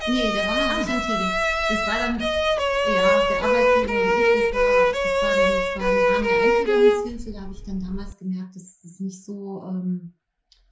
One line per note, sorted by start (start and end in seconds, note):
0.00 0.86 D#5
0.86 2.15 E5
2.20 2.58 D#5
2.58 3.41 C#5
3.41 3.84 B4
3.87 4.51 A#4
4.52 4.93 B4
4.93 5.79 C#5
5.79 6.22 B4
6.22 6.65 A#4
6.65 7.08 G#4